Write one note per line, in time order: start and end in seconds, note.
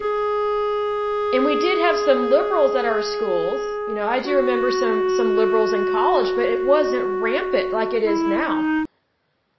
0.00 4.22 G#4
4.24 8.03 F#4
8.03 8.43 E4
8.43 8.85 D#4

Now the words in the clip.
And we did have some liberals at our schools. You know, I do remember some, some liberals in college, but it wasn't rampant like it is now.